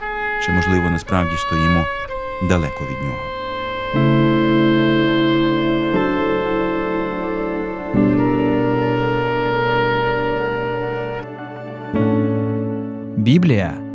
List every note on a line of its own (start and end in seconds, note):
0.00 1.02 G#4
1.06 2.08 C#5
2.08 8.17 C5
8.17 11.22 A#4